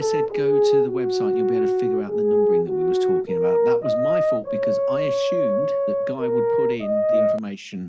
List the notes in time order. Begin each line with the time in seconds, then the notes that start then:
0.00 A4
0.30 G#4
0.88 F#4
2.07 G#4
2.65 F#4
3.27 A#4
3.81 D#5
4.44 C#5
6.18 A#4
6.80 D#5